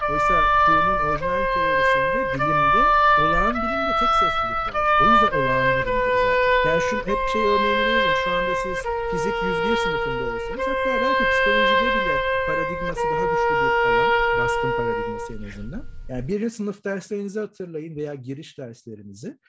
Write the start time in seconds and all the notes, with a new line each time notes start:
0.00 D5
1.20 C5
2.38 D5
3.53 E5
4.73 D5
5.31 C5
5.85 B4
7.07 C5
8.84 A#4
10.57 C5
12.96 A#4